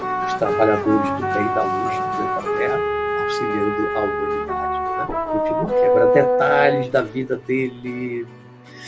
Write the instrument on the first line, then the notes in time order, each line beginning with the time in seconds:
trombone
0.00 F#4
0.44 G#4
0.84 C#4
1.21 F#4
2.45 G#4
4.48 F#4
5.10 E4
5.27 D#4
5.67 B3